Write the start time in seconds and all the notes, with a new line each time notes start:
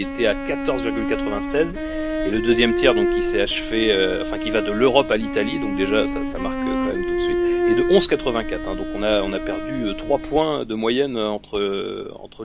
0.01 C#4
1.74 D#4
2.31 F4
3.50 D#4
5.19 C#4
6.36 C4
6.92 F4
8.08 D#4